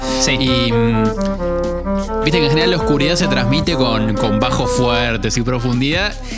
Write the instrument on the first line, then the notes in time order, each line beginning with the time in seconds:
bassoon
0.00 C3
0.46 C4
0.69 A#3
0.91 A3
1.15 G3
1.37 F3
1.83 G3
2.06 A3
2.30 A#3
2.75 A3
2.97 F3
3.20 G3
3.68 C3
4.13 C4
4.61 B3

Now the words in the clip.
Sí. Y mm, viste que en general la oscuridad se transmite con, con bajos fuertes y profundidad.